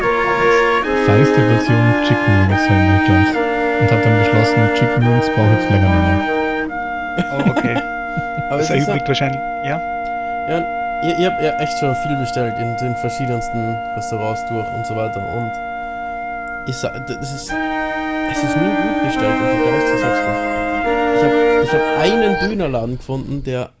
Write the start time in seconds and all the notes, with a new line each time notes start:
0.00 A#3 F4 A#4 C#5
0.81 C4 D#4 G#4 G#5
1.64 D4 F4 A#4
2.47 D#4 G5
3.33 A#3 D4 F5
5.00 D#3 D#4 G5
5.39 F3
5.85 G3
6.24 D#3
6.66 A#3 D4 F5
17.48 D#4 G5
18.33 D4
19.14 C4 C5
19.57 A#3
19.98 G#3 F5
20.83 A#3 D4 A#4
21.66 D#3 A#3 G5